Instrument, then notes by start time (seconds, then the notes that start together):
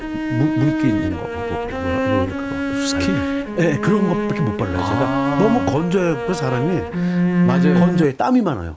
cello
0.00 D#4
1.11 A#3
1.70 C4
2.29 C#4
3.45 G#3
4.62 C#4
5.76 A#3
6.92 F3